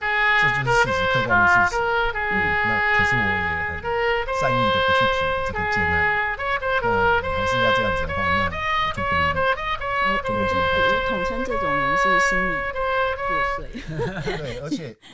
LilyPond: \new Staff \with { instrumentName = "oboe" } { \time 4/4 \tempo 4 = 141 gis'4. ais'8 c''4 f'4 | ais'4 gis'2.~ | gis'4 ais'4 c''2~ | c''4 gis'2 cis''8 c''8 |
ais'4 c''2 cis''4 | dis''4 cis''4 c''8 dis''8 cis''4 | c''2. cis''4~ | cis''2 c''4 cis''4 | }